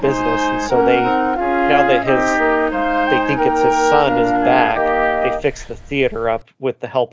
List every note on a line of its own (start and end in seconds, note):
0.00 0.69 G#3
0.00 0.67 D#4
0.00 0.69 C5
0.00 0.69 G#5
0.68 1.03 A#3
0.68 1.01 C#4
0.68 1.36 A#4
0.68 1.35 F#5
1.01 1.36 C4
1.01 1.35 D#4
1.35 2.04 C#4
1.35 2.02 F4
1.35 2.05 G#4
1.35 2.02 F5
2.02 2.37 C4
2.02 4.03 D#4
2.02 2.71 G4
2.02 2.70 D#5
2.37 2.71 A#3
2.71 3.37 G#3
2.71 3.37 C5
2.71 3.05 F5
3.05 3.21 G5
3.21 3.37 G#5
3.37 4.05 A#3
3.37 4.38 A#4
3.37 4.05 G5
4.03 4.73 A#2
4.03 4.70 D4
4.03 4.74 F5
4.41 4.74 G#4
4.73 5.41 D#3
4.73 5.41 A#3
4.73 5.42 G4
4.73 5.41 D#5